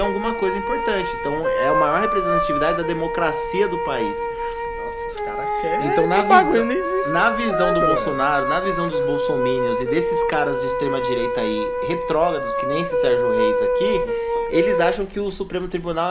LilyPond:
\new Staff \with { instrumentName = "flute" } { \time 4/4 \tempo 4 = 128 ais'2. c''4 | d''2 ais'2~ | ais'2. gis'4~ | gis'2 cis''2 |
dis''4 cis''2 b'4~ | b'4 ais'4 b'2~ | b'2 cis''4. b'8~ | b'2 ais'4 b'4 | }